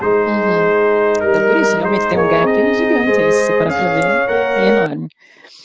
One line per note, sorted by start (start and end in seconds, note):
0.00 1.22 G#3
0.00 3.06 D#4
0.00 1.22 G#4
0.00 1.20 C5
1.20 1.83 G3
1.20 1.81 A#4
1.20 1.84 A#4
1.83 2.13 G#3
1.83 3.06 G#4
1.83 2.14 C5
2.13 2.43 A#3
2.13 2.46 C#5
2.43 3.04 C4
2.43 3.68 D#5
3.06 3.67 G#3
3.06 4.27 G#4
3.06 3.67 C5
3.67 4.28 C#4
3.67 4.86 C#5
3.67 4.27 F5
4.27 4.86 A#3
4.27 4.86 A#4
4.27 4.86 F#5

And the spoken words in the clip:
Uhum. Então, Entendi. por isso, realmente tem um gap gigante aí, se você parar para ver, é enorme.